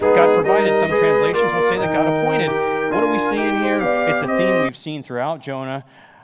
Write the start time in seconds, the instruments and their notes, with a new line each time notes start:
0.00 tuba G#3, trombone B3, horn D#4, trumpet G#4
0.43 tuba G3, trombone D#4, horn A#4, trumpet D#5
0.89 tuba G#3, trombone G#4, horn B4
1.33 tuba A#3, trombone F4, horn A#4, trumpet D5
1.76 tuba D#3, trombone D#4, trumpet G5
2.46 tuba D#4, trombone G4
2.91 tuba D4, trombone F4, trumpet G#5
3.35 tuba D#4, trombone G4, trumpet G5
3.61 horn C5
3.79 tuba B3, horn D5, trumpet F5
4.26 tuba C4, horn C5, trumpet D#5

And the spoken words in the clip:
God provided. Some translations will say that God appointed. What are we seeing here? It's a theme we've seen throughout Jonah.